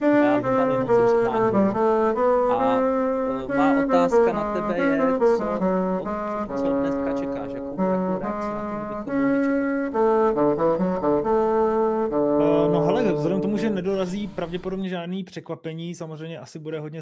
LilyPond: \new Staff \with { instrumentName = "bassoon" } { \time 4/4 \tempo 4 = 139 d'4 c'4 ais4 a8 g8 | a4 b4 c'2 | cis'4 c'8 ais8 gis4 cis'8 c'8 | ais8 gis8 fis4 gis4 cis4~ |
cis2 fis4 gis4~ | gis4 cis'2 a4 | d8 e8 fis8 d8 a2 | d1 | }